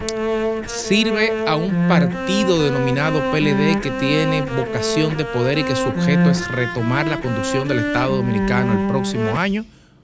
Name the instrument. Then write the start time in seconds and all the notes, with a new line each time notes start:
cello
0.00 A3
0.65 A#3
0.83 A3
1.69 F3
2.13 C4
2.56 B3
2.97 C4
3.39 G3
3.83 C4
4.47 A#3
4.66 A3
5.13 A#3
5.53 C4
5.95 F3
6.38 F4
6.78 E4
7.25 C4
7.66 D4
8.07 G3
9.14 A3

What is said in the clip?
¿Sirve a un partido denominado PLD que tiene vocación de poder y que su objeto es retomar la conducción del Estado Dominicano el próximo año?